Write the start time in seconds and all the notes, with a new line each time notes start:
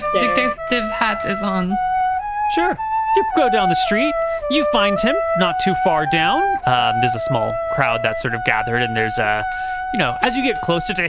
0.00 D5
0.57 E5
1.67 F#5
2.18 G#5
2.77 A5
3.30 F#5
3.85 E5
4.40 D5
4.95 E5
5.48 F#5
6.04 G5
6.61 F#5
7.14 E5
8.27 F#5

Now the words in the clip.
Stare. detective hat is on. Sure. You go down the street. You find him not too far down. Um, there's a small crowd that's sort of gathered, and there's a, you know, as you get closer to